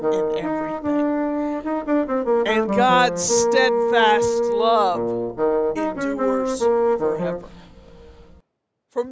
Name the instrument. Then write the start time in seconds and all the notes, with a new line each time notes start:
bassoon
0.00 D#3
0.41 D#4
0.82 D4
1.64 D#4
1.86 D4
2.07 C4
2.25 A#3
2.46 A3
2.67 G3
2.86 F3
3.27 A#3
4.91 A#2
5.36 D#3
5.74 D#4
5.95 C#4
6.17 C4
6.59 A#3
6.98 D#3
7.18 F3